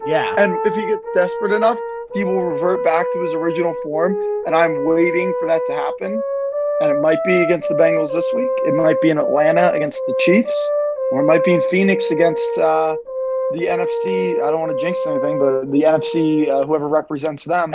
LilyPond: \new Staff \with { instrumentName = "horn" } { \time 4/4 \tempo 4 = 115 a'2 ais'2 | b'2.~ b'8 gis'8~ | gis'8 b'2. cis''8~ | cis''8 d''4 e''4 d''4 c''8~ |
c''4. d''4. c''4 | d''4 c''4. ais'4.~ | ais'4 c''4 ais'2 | c''2 ais'2 | }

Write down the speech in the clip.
Yeah. And if he gets desperate enough, he will revert back to his original form. And I'm waiting for that to happen. And it might be against the Bengals this week. It might be in Atlanta against the Chiefs, or it might be in Phoenix against uh, the NFC. I don't want to jinx anything, but the NFC, uh, whoever represents them.